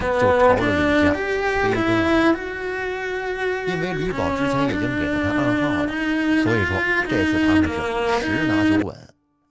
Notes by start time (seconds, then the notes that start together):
0.00 B3
0.59 D4
1.14 G4
1.75 E4
2.33 F#4
4.11 C#4
4.72 D4
5.88 D#4
6.46 F4
7.05 D#4
7.65 A#3
8.21 D#4